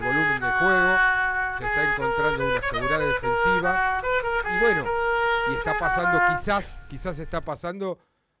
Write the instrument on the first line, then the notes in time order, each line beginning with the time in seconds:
oboe
0.00 G#4
0.40 F#4
1.62 G#4
2.00 A#4
2.38 B4
2.62 C#5
2.73 D#5
2.80 C#5
2.99 B4
3.22 A#4
3.62 F#4
4.02 B4
4.22 A#4
4.43 G#4
4.84 A#4
5.64 G#4
5.81 F#4
6.01 F4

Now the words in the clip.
volumen de juego, se está encontrando una seguridad defensiva, y bueno, y está pasando, quizás, quizás está pasando